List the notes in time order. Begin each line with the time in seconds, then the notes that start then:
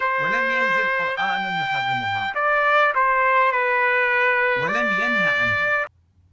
0.00 C5
1.17 G5
2.34 D5
2.94 C5
3.52 B4
4.67 D5